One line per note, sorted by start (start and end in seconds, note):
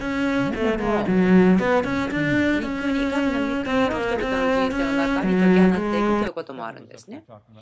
0.00 0.52 C#4
0.55 0.78 A3
0.78 1.04 G#3
1.07 1.59 F#3
1.59 1.84 B3
1.84 2.10 C#4
2.10 2.62 D4
2.62 3.65 C#4
3.65 3.91 C4
3.91 4.17 A#3
4.21 4.71 C4
4.71 5.22 C#4
5.22 5.74 F#3
5.75 6.27 G#3